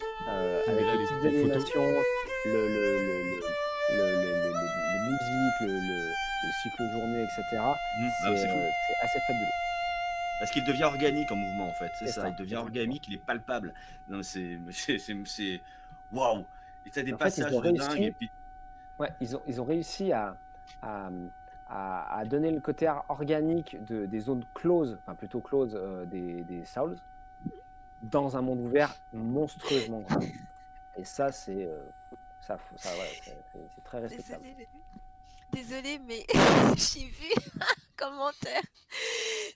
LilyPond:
\new Staff \with { instrumentName = "violin" } { \time 4/4 \tempo 4 = 53 a'4. b'8 c''4 d''4 | e''8 f''8 g''4 f''2~ | f''2. fis''4~ | fis''1~ |
fis''1~ | fis''1~ | fis''1~ | fis''1 | }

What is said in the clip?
Euh, avec les, petites animations, le, le, le, les, musiques, les cycles journée, etc. Mmh. Ah, euh, c'est assez fabuleux. Parce qu'il devient organique en mouvement, en fait. C'est ça. Il devient organique, il est palpable. Non, c'est. Waouh! Et tu as des passages de dingue. Ouais, ils ont, ils ont réussi à, à, à, donner le côté organique de, des zones closes, enfin plutôt closes euh, des, des Souls, dans un monde ouvert monstrueusement grand. Et ça, c'est euh, ça, ça c'est très respectable. Désolé, mais j'ai vu un commentaire